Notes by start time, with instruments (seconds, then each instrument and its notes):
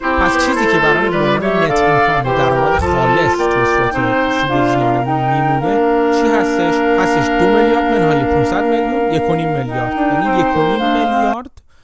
0.00 bassoon C4, clarinet E4, oboe G4, flute C5
0.30 bassoon B3
0.55 bassoon A3, oboe A4
0.84 clarinet F4
1.11 bassoon G3, oboe B4, flute D5
1.40 clarinet G4, oboe C#5, flute E5
1.66 bassoon D3, clarinet A4, oboe D5, flute F5
2.23 bassoon E3, clarinet G4, oboe C5, flute G5
2.54 oboe A#4
2.79 bassoon F3, clarinet F4, oboe A4, flute A5
3.36 bassoon A#3, oboe D5, flute G5
3.90 bassoon C4, clarinet D#4, oboe C5
4.48 bassoon D4, clarinet F4, flute F5
4.79 oboe A#4
5.04 clarinet D#4, bassoon D#4, flute G5
5.59 bassoon A#3, clarinet D4, flute F5
9.66 bassoon D#4, clarinet D#4, flute G5
9.95 bassoon D4
10.24 bassoon C4, oboe C5
10.53 bassoon A#3
10.78 bassoon G#3, clarinet D4, flute F5
11.07 clarinet C4